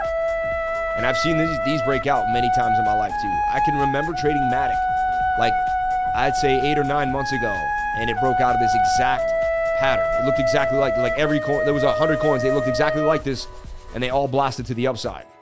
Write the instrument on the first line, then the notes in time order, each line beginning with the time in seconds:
flute
0.00 E5
2.05 F#5
3.08 G#5
4.11 F#5
7.15 G#5
8.14 F#5
9.15 E5
11.20 D#5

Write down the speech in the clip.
And I've seen these these break out many times in my life too. I can remember trading Matic like I'd say 8 or 9 months ago and it broke out of this exact pattern. It looked exactly like like every coin. There was a hundred coins. They looked exactly like this, and they all blasted to the upside.